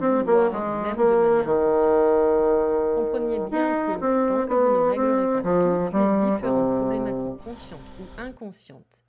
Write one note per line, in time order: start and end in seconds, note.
0.00 0.24 C4
0.26 0.50 A#3
0.52 0.96 G#3
0.96 1.44 A#3
1.44 3.48 D#3
3.51 3.99 D#4
4.00 4.47 C4
4.47 4.95 B3
4.95 5.43 C4
5.43 5.91 F3
5.91 6.39 G3
6.40 7.36 C3